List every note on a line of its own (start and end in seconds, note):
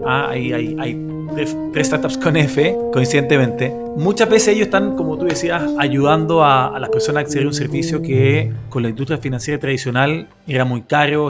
0.00 0.41 A#3
0.41 1.27 D#3
1.27 1.70 D#4
1.74 2.56 C4
2.56 4.26 A#3
4.26 4.69 B3
4.72 5.14 C4
5.16 5.57 C#4
5.57 6.00 D4
6.02 6.86 G#3
6.86 7.26 A3
7.26 7.69 D3
7.70 8.12 E3
8.12 8.55 A2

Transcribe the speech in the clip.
Ah, hay, hay tres, startups con F, coincidentemente, muchas veces ellos están, como tú decías, ayudando a, las personas a acceder a un servicio que con la industria financiera tradicional era muy caro,